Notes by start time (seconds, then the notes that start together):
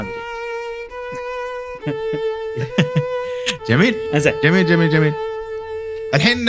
0.00 A#4
0.89 B4
1.81 A4
2.69 B4
3.58 A4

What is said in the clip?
أدري جميل زين جميل جميل جميل الحين